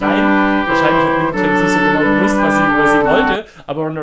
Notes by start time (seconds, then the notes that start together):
0.00 G3 D4 G4 B4
0.66 E3 E4 C5
1.32 F#3 D4 A4
2.00 G3 B4
2.37 G4
2.68 D3 A4
3.01 C4 F#4